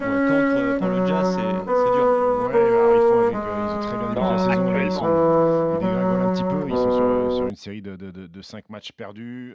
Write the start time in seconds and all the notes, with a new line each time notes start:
0.00 C#4
0.80 F#3
1.66 B3
2.52 A#3
3.31 G#3
4.20 F#3
5.00 E3
5.80 F#3
6.68 B2